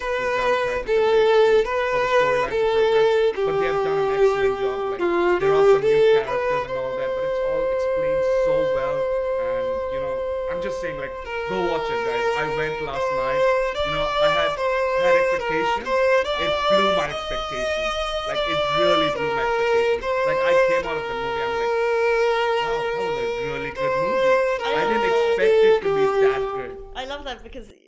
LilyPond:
\new Staff \with { instrumentName = "violin" } { \time 4/4 \tempo 4 = 72 b'4 a'4 b'4 a'4 | g'2 f'8 g'8 a'8 b'8 | c''1~ | c''4. ais'2 c''8~ |
c''8 d''4 c''4 ais'8 c''8 d''8~ | d''8 dis''4. d''4 ais'4 | c''4 ais'2.~ | ais'8 c''4 ais'4 a'8 g'4 | }